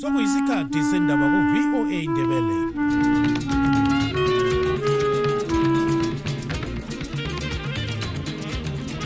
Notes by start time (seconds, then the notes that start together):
0.00 C#4
0.68 D4
2.03 E4
2.72 D4
3.43 C#4
4.10 F#4
4.77 G#4
5.45 E4